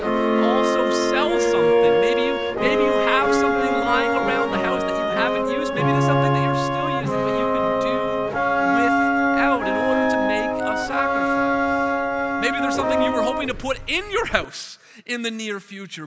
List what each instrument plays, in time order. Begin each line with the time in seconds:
0.00 double bass A3, trombone C4, violin F4, clarinet D#5
1.27 double bass A#3, trombone A#3, clarinet C#5
2.56 double bass G#3, trombone C4, violin G#4, clarinet D#5
3.20 trombone C#4, double bass C#4, clarinet F5
3.53 double bass C4
3.85 double bass A#3, violin A#4
4.22 double bass G#3
4.49 double bass F#3, clarinet D#5
5.12 double bass G#3, trombone C4, violin G#4
5.45 clarinet C#5
5.76 double bass C#3, trombone F4
7.04 double bass G#3, trombone C4, clarinet D#5
8.32 double bass C#4, trombone C#4, clarinet F5
9.58 double bass C4, trombone D#4, clarinet G#5
10.58 clarinet F#5
10.86 double bass C#4, trombone C#4, clarinet F5
12.79 double bass C4, trombone D#4, clarinet D#5